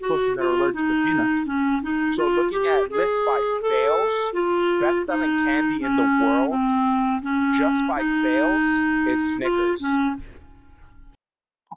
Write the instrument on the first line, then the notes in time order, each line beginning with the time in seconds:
clarinet
0.00 F#4
0.37 F4
0.73 D#4
1.46 C#4
1.82 D#4
2.16 F4
2.51 G4
2.90 G#4
3.60 A4
4.33 F4
5.07 D#4
5.80 C#4
6.49 C4
7.21 C#4
7.96 D#4
9.41 F4
9.79 C#4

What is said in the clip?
pussies that are allergic to peanuts. So looking at lists by sales, best selling candy in the world, just by sales, is Snickers. I